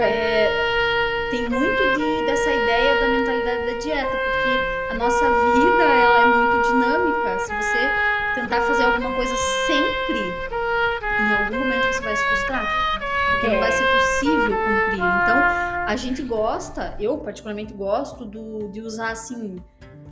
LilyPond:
\new Staff \with { instrumentName = "oboe" } { \time 4/4 \tempo 4 = 120 ais'2. c''4 | ais'1 | c''2 ais'2~ | ais'2. gis'4~ |
gis'4 ais'4 c''2~ | c''4 ais'4 gis'4 c''4 | cis''4 dis''4 cis''4 c''4~ | c''8 ais'8 a'4 f'2 | }